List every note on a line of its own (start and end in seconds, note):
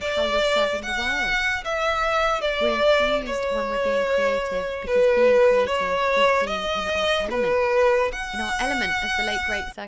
0.00 0.81 D5
0.83 1.64 F#5
1.64 2.41 E5
2.41 3.22 D5
3.26 4.86 C#5
4.86 5.66 B4
5.66 6.46 C#5
6.46 7.28 D#5
7.30 8.11 B4
8.12 9.73 F#5